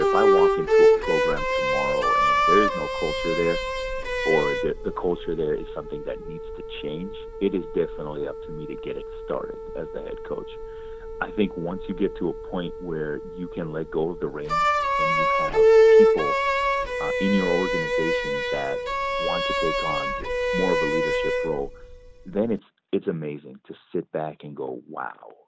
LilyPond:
\new Staff \with { instrumentName = "viola" } { \time 4/4 \tempo 4 = 89 g'4 a'8 b'8 c''4 d''4 | c''2 b'4 a'4~ | a'1~ | a'1~ |
a'1~ | a'4. d''8 cis''4 a'4 | cis''4 b'2. | cis''2 b'2 | }